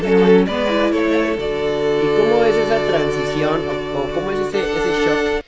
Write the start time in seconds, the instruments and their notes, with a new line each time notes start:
0.00 cello F#3, viola C#4, violin A4
0.47 cello G#3, viola B3, violin B4 D5
0.68 viola E4
0.91 cello A3, violin A4 C#5
1.37 cello D3, viola F#4, violin D5
4.10 violin F#4
4.52 viola D4, violin A4 F#5
4.97 cello D4